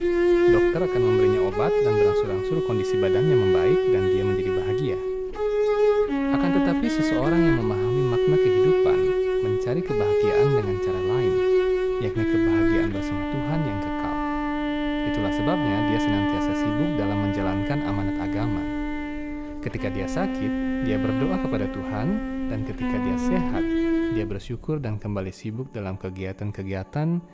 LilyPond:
\new Staff \with { instrumentName = "viola" } { \time 4/4 \tempo 4 = 79 f'4 fis'4 gis'4 fis'4~ | fis'2. gis'4 | cis'4 dis'8 e'8 fis'2~ | fis'4 gis'4 fis'2 |
e'4 d'2.~ | d'1~ | d'2 c'2~ | c'2 b4 e'4 | }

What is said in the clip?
Dokter akan memberinya obat dan berangsur-angsur kondisi badannya membaik dan dia menjadi bahagia. Akan tetapi seseorang yang memahami makna kehidupan mencari kebahagiaan dengan cara lain, yakni kebahagiaan bersama Tuhan yang kekal. Itulah sebabnya dia senantiasa sibuk dalam menjalankan amanat agama. Ketika dia sakit, dia berdoa kepada Tuhan, dan ketika dia sehat, dia bersyukur dan kembali sibuk dalam kegiatan-kegiatan